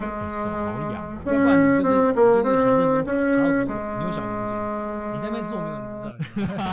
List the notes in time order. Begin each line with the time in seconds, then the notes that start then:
0.00 G#3
1.25 C#4
1.82 C4
2.15 A#3
2.43 C4
3.05 C#4
3.67 G#3